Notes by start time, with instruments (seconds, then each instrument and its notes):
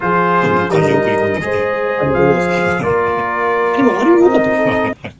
0.00 tuba F3, trombone F4, horn G#4, trumpet C5
0.68 tuba G3, trombone D#4, horn A#4, trumpet D#5
1.41 tuba G#3, trombone G#4, horn C5
2.13 tuba F3, trumpet F5
2.82 tuba A#3, trombone F4, horn A#4, trumpet D5
4.21 tuba C4, trombone D#4, trumpet D#5
4.57 horn A4